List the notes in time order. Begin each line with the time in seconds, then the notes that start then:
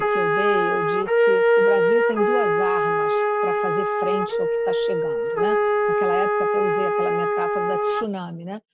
0.00 G#4
1.07 A#4
2.15 G#4
4.29 A#4
5.36 G#4